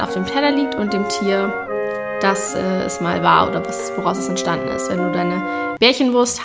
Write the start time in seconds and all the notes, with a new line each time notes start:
0.00 A#3 C#4 A#4 F#5
0.42 C4 D#4
0.85 C#4 F4 G#4 F5
1.25 F#4 A#4
1.64 G#3 G#4 C5 D#5
2.47 C#4 C#5 F5
3.30 A#3 G4
4.13 C4 C5 E5
4.95 D4 F4 F5
5.40 B4